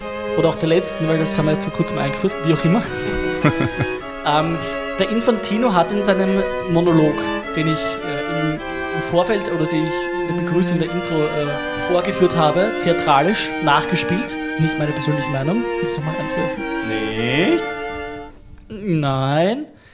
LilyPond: <<
  \new Staff \with { instrumentName = "violin" } { \time 4/4 \tempo 4 = 105 dis''1 | e''4 fis''4 gis''4 e''4~ | e''2 dis''2 | a''4 e''4 f''4 g''4 |
a''2. f''4 | g''4 dis''4 f''4 g''4 | gis''4 g''4 a''4 ais''4 | a''4 g''4 f''2 | }
  \new Staff \with { instrumentName = "violin" } { \time 4/4 c''4 cis''2 c''4 | cis''4 b'2 cis''4~ | cis''2 b'2 | c''8 d''8 e''4 d''4 c''4~ |
c''2. d''4~ | d''4 c''4. ais'4.~ | ais'2 c''4 ais'4 | c''4 ais'8 a'2~ a'8 | }
  \new Staff \with { instrumentName = "viola" } { \time 4/4 gis'4 ais'2 gis'4~ | gis'4 fis'4 e'8 fis'8 gis'4~ | gis'4 fis'2. | e'4 a'2 g'4 |
f'1 | d'4 g'4 f'4 dis'4 | ais4 dis'2 f'4 | dis'4 e'4 d'2 | }
  \new Staff \with { instrumentName = "cello" } { \time 4/4 gis4. g16 gis16 g4 gis4 | cis'4 dis'4 e'8 dis'8 cis'4~ | cis'4 ais4 b2 | gis4 cis'4 d'4 e'4 |
f'2 f4 ais4 | b4 c'4 d'4 dis'4 | d'4 dis'4 c'4 ais4 | c'4 cis'4 d'2 | }
>>